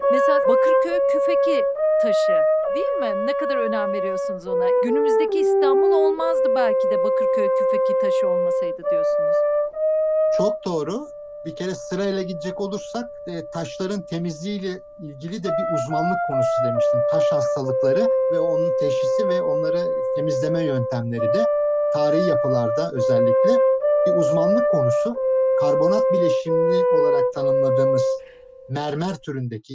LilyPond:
\new Staff \with { instrumentName = "horn" } { \time 4/4 \tempo 4 = 68 cis''8 c''8 cis''4 dis''4 cis''4~ | cis''4 b'8 a'8 g'4 c''4~ | c''2 d''4 dis''4 | d''1~ |
d''4. e''8 f''8 e''8 d''4 | c''1 | d''2 c''4 d''4~ | d''8 c''4. b'4 c''4 | }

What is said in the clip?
mesela Bakırköy küfeki taşı değil mi? Ne kadar önem veriyorsunuz ona? Günümüzdeki İstanbul olmazdı belki de Bakırköy küfeki taşı olmasaydı diyorsunuz. Çok doğru bir kere sırayla gidecek olursak e, taşların temizliğiyle ilgili de bir uzmanlık konusu demiştim. Taş hastalıkları ve onun teşhisi ve onları temizleme yöntemleri de tarihi yapılarda özellikle bir uzmanlık konusu. Karbonat bileşimli olarak tanımladığımız mermer türündeki